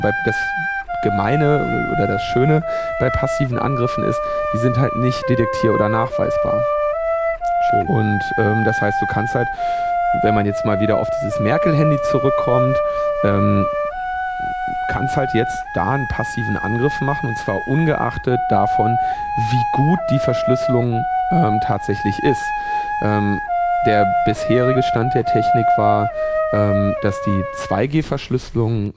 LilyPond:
\new Staff \with { instrumentName = "flute" } { \time 4/4 \tempo 4 = 69 g''4 f''2 e''4 | d''2 c''4 d''4 | e''8 f''8 g''2 f''4 | e''4 d''2. |
fis''2 gis''2~ | gis''4 fis''4 gis''4 e''4 | fis''4 gis''2 f''4 | dis''8 f''16 fis''16 f''4 dis''4 cis''4 | }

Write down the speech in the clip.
bei das Gemeine oder das Schöne bei passiven Angriffen ist, die sind halt nicht detektier- oder nachweisbar. Schön. Und ähm, das heißt, du kannst halt, wenn man jetzt mal wieder auf dieses Merkel-Handy zurückkommt, ähm, kannst halt jetzt da einen passiven Angriff machen und zwar ungeachtet davon, wie gut die Verschlüsselung ähm, tatsächlich ist. Ähm, der bisherige Stand der Technik war, ähm, dass die 2G-Verschlüsselung